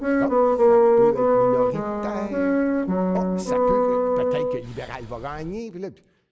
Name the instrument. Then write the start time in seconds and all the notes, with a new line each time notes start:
bassoon
0.00 C#4
0.28 B3
0.57 A#3
1.14 B3
1.72 G#3
2.30 C#4
2.86 F#3
3.44 B3